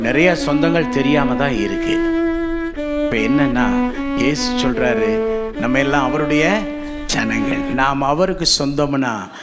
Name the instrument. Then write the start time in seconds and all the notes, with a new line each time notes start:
viola
0.00 D#4
0.38 C#4
0.79 B3
1.55 E4
2.75 D4
3.15 C#4
3.54 B3
3.95 C#4
4.35 B3
4.74 A3
5.54 D4
7.11 C#4